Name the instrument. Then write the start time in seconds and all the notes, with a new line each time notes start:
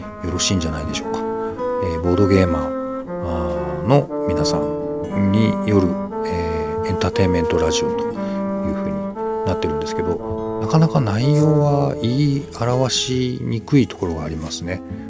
bassoon
0.00 G#3
1.02 A3
1.55 B3
2.02 C4
3.06 F3
4.07 D3
5.09 G3
6.09 A3
7.11 A#3
8.14 G3
9.13 A3
10.17 A2
11.18 D3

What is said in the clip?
よろしいんじゃないでしょうか。えー、ボードゲーマーの皆さんによる、えー、エンターテインメントラジオというふうになってるんですけどなかなか内容は言い表しにくいところがありますね。